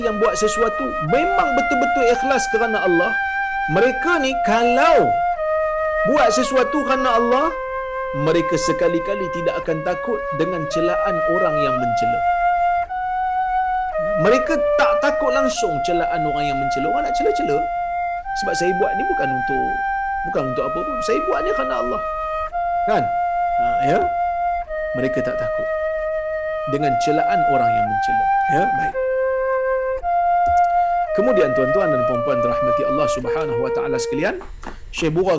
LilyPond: \new Staff \with { instrumentName = "flute" } { \time 4/4 \tempo 4 = 56 dis''4 f''4 g''2 | f''4 dis''4 cis''4 c''4~ | c''4 cis''4 dis''4 f''4 | fis''4 dis''8 d''8 dis''8 f''4.~ |
f''4 g''2 dis''4~ | dis''4 f''2 dis''4~ | dis''4 f''4 g''4 c''4 | f''4 dis''4 d''4 ais'4 | }